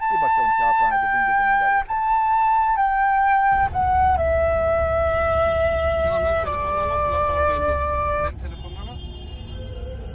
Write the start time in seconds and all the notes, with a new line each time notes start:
0.00 A5
0.91 G5
1.87 A5
2.76 G5
3.72 F#5
4.17 E5
6.45 D5